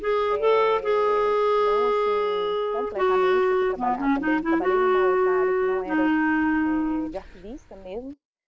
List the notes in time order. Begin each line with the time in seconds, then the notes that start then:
0.00 G#4
0.39 A4
0.82 G#4
2.96 F#4
3.76 B3
3.97 C#4
4.19 D#4
4.42 E4
4.61 F#4
5.85 D#4